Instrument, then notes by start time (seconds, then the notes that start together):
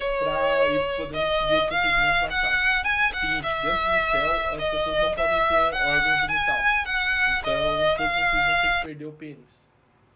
violin
0.00 C#5
1.13 D#5
1.70 F5
2.30 F#5
2.83 G#5
3.13 F#5
3.43 E5
4.58 D#5
5.17 E5
5.71 F#5
6.28 G#5
6.85 F#5
7.43 D#5
7.98 F5